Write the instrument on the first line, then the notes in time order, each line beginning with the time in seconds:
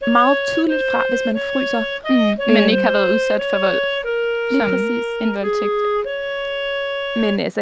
clarinet
0.01 C#5
0.67 C5
1.34 C#5
2.03 D#5
2.37 C#5
2.71 C5
3.38 C#5
4.04 A#4
5.41 G#4
6.04 C#5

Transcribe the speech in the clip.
meget tydeligt fra, hvis man fryser. Mm, men Øhm. ikke har været udsat for vold Lige som præcis. en voldtægt. Men altså,